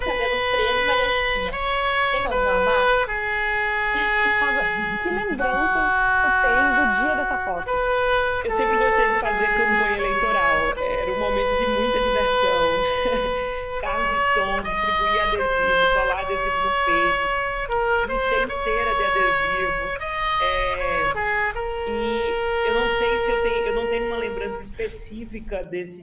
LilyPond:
\new Staff \with { instrumentName = "oboe" } { \time 4/4 \tempo 4 = 78 b'2 cis''4 b'4 | gis'2. fis'4~ | fis'2 b'4 a'4 | gis'4 cis''4 b'2~ |
b'2 cis''4 dis''4 | c''4 cis''2 ais'8 c''8 | cis''2 dis''4 cis''8 gis'8 | ais'1 | }